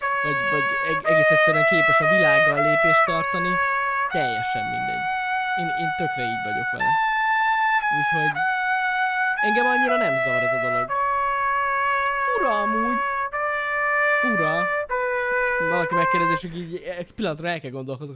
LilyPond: \new Staff \with { instrumentName = "trumpet" } { \time 4/4 \tempo 4 = 117 cis''2 dis''4 e''4 | dis''4 e''4 cis''2 | fis''1~ | fis''4~ fis''16 a''2 gis''8.~ |
gis''16 fis''2 gis''4 e''8.~ | e''4~ e''16 cis''2~ cis''8.~ | cis''2 d''2~ | d''4 b'2 c''4 | }